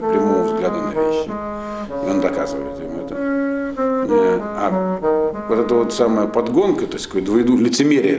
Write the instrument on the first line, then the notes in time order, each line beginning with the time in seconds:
bassoon
0.00 A3
0.65 G#3
0.93 D#3
1.28 G#3
1.87 C#3
3.11 C#4
3.76 C4
4.08 A#3
4.38 G#3
4.69 F#3
5.01 D#3
5.32 G#3